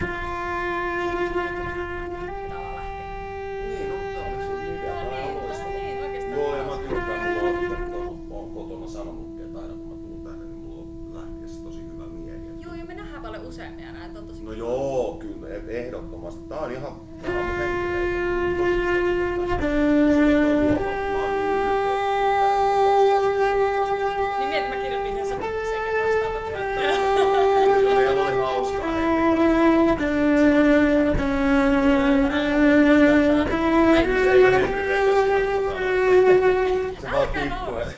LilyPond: \new Staff \with { instrumentName = "cello" } { \time 4/4 \tempo 4 = 52 f'2 g'2~ | g'2 f'4 e'4~ | e'1~ | e'2. f'4~ |
f'4 d'4 g'2~ | g'2 a'4 g'4~ | g'4 e'4 d'4 cis'4 | d'4 e'8 fis'8 g'4 fis'4 | }